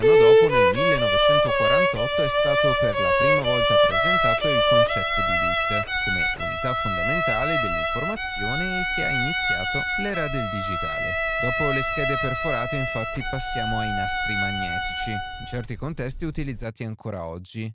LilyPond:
\new Staff \with { instrumentName = "violin" } { \time 4/4 \tempo 4 = 123 a'4 b'8 cis''8 d''4 cis''4 | d''2 cis''4 d''4 | e''4 d''4 e''2 | fis''4 e''2.~ |
e''8. fis''2.~ fis''16~ | fis''8. e''2.~ e''16~ | e''2. fis''4~ | fis''1 | }